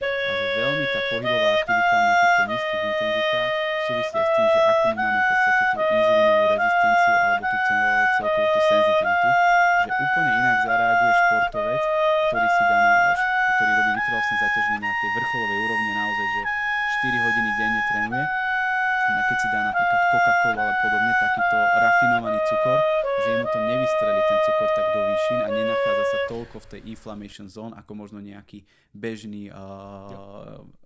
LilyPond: \new Staff \with { instrumentName = "clarinet" } { \time 4/4 \tempo 4 = 73 cis''4. dis''8 f''4 dis''4~ | dis''4 e''4 fis''4 dis''4 | f''4 fis''4 dis''4 f''4 | fis''4 f''4 dis''4 f''4 |
fis''4 gis''4 ais''2 | gis''2 fis''2 | f''4 fis''4 f''4 dis''4 | cis''8 dis''2~ dis''8 cis''4 | }